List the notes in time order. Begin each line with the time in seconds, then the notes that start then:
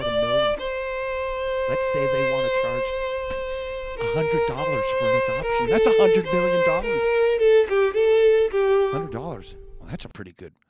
0.00 D5
0.58 C5
3.96 A#4
4.57 C5
5.42 A#4
5.67 A4
6.24 C5
6.82 A#4
7.39 A4
7.69 G4
7.94 A4
8.51 G4